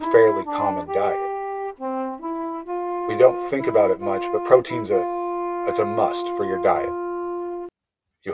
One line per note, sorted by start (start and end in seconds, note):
0.00 0.44 E4
0.44 0.85 D4
0.85 1.73 G4
1.77 2.19 C4
2.19 2.63 E4
2.63 3.51 F4
3.55 3.96 E4
3.96 4.62 F4
4.64 4.86 E4
4.86 7.69 F4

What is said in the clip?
fairly common diet. We don't think about it much, but protein's a it's a must for your diet. You